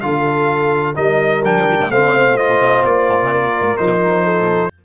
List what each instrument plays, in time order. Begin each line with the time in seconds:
0.00 tuba D3, trombone F4, horn A4, trumpet F5
0.95 tuba G3, trombone D#4, horn A#4, trumpet D#5
1.44 trombone D4, trumpet G5
1.89 tuba A3, trombone C4, horn C5, trumpet F5
2.37 trombone F4, trumpet D#5
2.83 tuba A#3, trumpet D5
3.30 horn A#4
3.77 tuba F3, trombone D#4, trumpet C5
4.23 horn A4